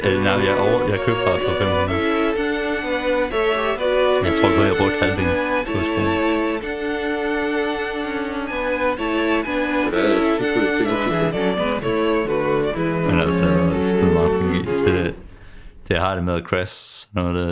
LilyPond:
<<
  \new Staff \with { instrumentName = "violin" } { \time 4/4 \tempo 4 = 127 b'2 cis''4 d''4 | e''4 fis''2 e''4 | d''4 e''4 fis''4 gis''4 | a''2 fis''2~ |
fis''2 gis''4 a''4 | gis''4 e''4 fis''4 e''4 | d''4 cis''4 b'8. d''16 b'4 | cis''4 a'2 gis'4 | }
  \new Staff \with { instrumentName = "violin" } { \time 4/4 fis'2 cis''4. b'8 | a'2 b'4 cis''4 | b'4 a'2 b'4 | cis''2 a'2~ |
a'2 b'4 cis''4 | b'4 a'2 b'8 gis'8 | a'8 b'8 e'4 fis'4 e'8 d'8 | cis'2 fis'4 f'4 | }
  \new Staff \with { instrumentName = "viola" } { \time 4/4 d'2 fis'2 | e'4 d'2 a'8 g'8 | fis'4 e'4 d'2 | e'2 d'2~ |
d'2. e'4 | d'4 e'4 d'2 | cis'8 b8 a2 gis4~ | gis4 fis8 gis8 a8 b8 cis'4 | }
  \new Staff \with { instrumentName = "cello" } { \time 4/4 b,4 b4 ais4 b4 | cis'4 d'4 b4 a4 | b4 cis'4 d'4 b4 | a2 d'2~ |
d'4 cis'4 b4 a4 | b4 cis'4 d'4 gis8 e8 | fis8 gis8 a4 d4 e4 | f4 fis4 fis,4 cis4 | }
>>